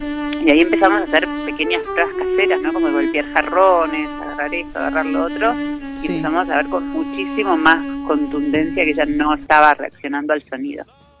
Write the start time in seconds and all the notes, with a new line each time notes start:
0.00 D4
0.55 E4
1.06 D4
1.62 A4
1.84 G4
2.10 F#4
2.63 E4
3.15 D4
4.76 C#4
5.27 D4
5.80 C#4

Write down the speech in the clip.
y ahí empezamos a hacer pequeñas pruebas caseras, ¿no? Como golpear jarrones, agarrar esto, agarrar lo otro, y Sí. empezamos a ver con muchísimo más contundencia que ella no estaba reaccionando al sonido.